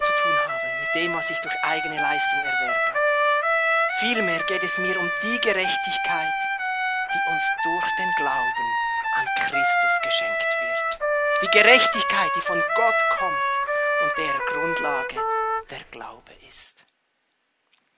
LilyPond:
\new Staff \with { instrumentName = "trumpet" } { \time 4/4 \tempo 4 = 123 d''4 e''2 fis''4 | g''4 fis''8 e''8 d''4 e''4 | fis''8 e''8 d''2~ d''8 g''8~ | g''4. fis''4 g''4 a''8~ |
a''4. ais''4 a''8 g''8 f''8~ | f''8 e''2 d''4 e''8~ | e''8 cis''4 d''8 e''4 cis''4 | d''4 cis''8 b'4. a'4 | }